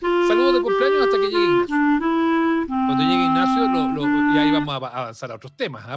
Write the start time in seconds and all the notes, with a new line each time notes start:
0.02 F4
0.65 G4
1.32 F4
1.68 D4
1.99 E4
2.67 C4
3.98 D4